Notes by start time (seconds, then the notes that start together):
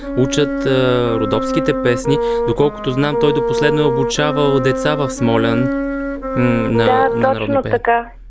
0.00 C#4
1.03 C4
2.03 A#3
2.60 G#3
3.10 A#3
4.15 C4
5.15 C#4
6.21 C4
6.72 A#3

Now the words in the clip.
учат а, родопските песни. Доколкото знам, той до последно е обучавал деца в Смолян м, на, да, на точно така.